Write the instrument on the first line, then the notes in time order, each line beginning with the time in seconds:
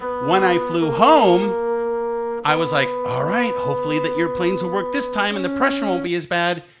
bassoon
0.00 B3
0.80 A#3
2.45 B3
5.29 C#4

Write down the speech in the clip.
When I flew home, I was like, all right, hopefully the earplanes will work this time, and the pressure won't be as bad.